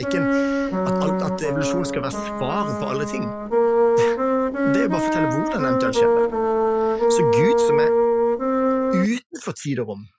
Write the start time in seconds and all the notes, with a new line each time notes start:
0.01 C#4
0.71 F#3
1.42 C#3
2.11 G#3
3.49 A#3
4.16 C4
4.52 C#4
4.88 D#4
5.58 C4
5.93 A#3
6.30 A3
6.98 A#3
8.38 C4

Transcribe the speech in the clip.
Ikke en, at, at evolusjon skal være svaret på alle ting. Det er jo bare å fortelle hvordan det eventuelt skjedde. Så Gud som er utenfor tid og rom